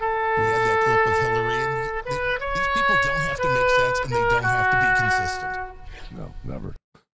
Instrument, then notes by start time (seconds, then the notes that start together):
oboe
0.00 A4
2.05 B4
2.39 C#5
3.38 B4
4.10 A#4
4.41 F#4